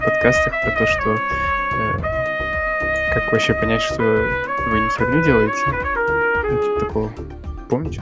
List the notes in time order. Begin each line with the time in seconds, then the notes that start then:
0.00 D#5
0.51 E5
0.75 D#5
0.98 C#5
2.02 D#5
3.98 B4
4.47 C#5
4.99 B4
5.46 C#5
5.71 B4
5.83 C#5
5.96 A#4
6.43 G#4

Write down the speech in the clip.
подкастах про то, что э, как вообще понять, что вы не херню делаете? Ну, типа такого. Помните,